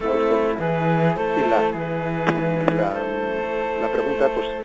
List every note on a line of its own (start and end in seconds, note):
0.00 0.58 A3
0.00 0.58 C4
0.00 0.59 E4
0.00 0.55 A4
0.58 1.16 E3
0.58 4.63 E4
0.58 1.16 G#4
0.58 1.15 B4
1.15 1.74 A3
1.15 1.71 A4
1.15 1.73 C5
1.71 2.90 E3
1.71 2.88 G#4
1.71 2.92 B4
2.91 4.63 A3
2.91 4.63 A4
2.91 4.63 C5